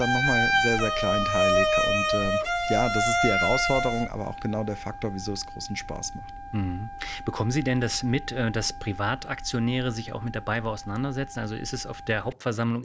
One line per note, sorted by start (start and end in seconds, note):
0.00 0.78 G5
0.78 2.42 D#5
2.45 4.08 F5
4.08 12.30 G5